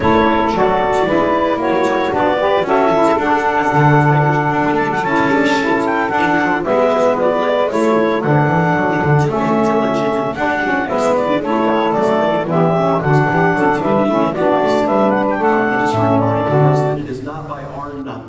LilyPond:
<<
  \new Staff \with { instrumentName = "clarinet" } { \time 4/4 \tempo 4 = 113 cis''4 d''2 cis''4 | d''4 e''4 fis''2~ | fis''4 a''16 fis''16 a''4. g''8 fis''8~ | fis''8 e''4 d''4 cis''4 fis''8~ |
fis''4. e''2 fis''8~ | fis''8 e''8 d''8 cis''4 d''4 e''8~ | e''8 fis''4. e''4 d''4 | e''8 fis''16 g''16 fis''4 e''8 d''4. | }
  \new Staff \with { instrumentName = "saxophone" } { \time 4/4 a'2 b'4 fis'4~ | fis'8 b'8 a'2.~ | a'1~ | a'8 b'2 a'4.~ |
a'1~ | a'8 b'4 a'2 g'8~ | g'8 fis'8 g'8 a'8 b'8 e'8 fis'4 | b'4 a'2. | }
  \new Staff \with { instrumentName = "saxophone" } { \time 4/4 e'4 fis'4 e'2 | d'8 g'8 fis'8 e'8 d'2~ | d'4. e'8 d'8 e'4 d'8~ | d'8 b2 e'4 d'8~ |
d'4. cis'2 d'8 | cis'8 b4 e'4 a4 b8 | cis'8 d'2 cis'8 d'4~ | d'2 cis'4 fis'4 | }
  \new Staff \with { instrumentName = "double bass" } { \time 4/4 a4 fis4 gis4 ais4 | b4 cis'4 d'4 d4~ | d8 d'4 cis'2 d'8~ | d'8 gis2 a4 d8 |
e8 fis8 d8 a2 d'8~ | d'8 gis4 a4 fis4 e8~ | e8 d8 e8 fis8 g8 a8 b8 a8 | g4 a4 a,4 d4 | }
>>